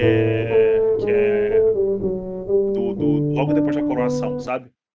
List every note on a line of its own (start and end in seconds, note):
0.00 0.46 A2
0.50 0.99 A3
1.00 1.50 G#3
1.50 1.74 A3
1.74 1.99 G3
2.01 2.47 F#3
2.47 2.96 G3
2.98 3.47 D3
3.47 3.95 D4
3.95 4.44 B3